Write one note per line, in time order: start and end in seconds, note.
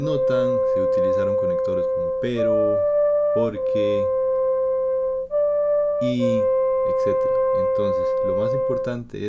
0.00 2.34 C5
2.34 3.52 D5
3.54 5.30 C5
5.30 6.18 D5
6.18 8.98 C5